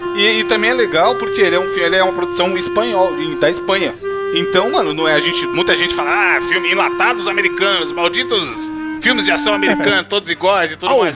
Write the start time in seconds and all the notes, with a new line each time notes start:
0.00 F4
1.00 G4
1.98 F4
4.00 G4
4.96 F4
8.50 D#4
9.01 D4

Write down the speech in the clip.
mil e. E, também é legal porque ele é um ele é uma produção espanhol da Espanha. Então, mano, não é a gente, muita gente fala: "Ah, filme enlatados americanos, malditos filmes de ação americanos, todos iguais e tudo Oh, mais".